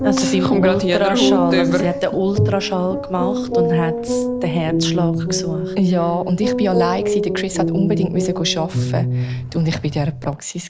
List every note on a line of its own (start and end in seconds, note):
0.00 0.58 C4
0.59 1.17 C#4
1.17 1.75 C4
1.75 2.33 C#4
2.33 2.90 G#3
2.90 3.18 C#4
3.18 3.47 B3
3.51 4.07 A#3
4.07 4.65 B3
4.68 5.25 E3
5.25 6.42 F#3
6.42 6.71 B3
6.72 6.99 A#3
6.99 7.27 G#3
7.27 7.54 F#3
7.54 8.12 E3
8.15 8.73 F#3
8.73 9.32 B2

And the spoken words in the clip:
Also Ich beim hier Ultraschall. der Also sie hat den Ultraschall gemacht und hat den Herzschlag gesucht. Ja, und ich war allein. gewesen. Der Chris hat unbedingt müssen arbeiten. Und ich war in dieser Praxis.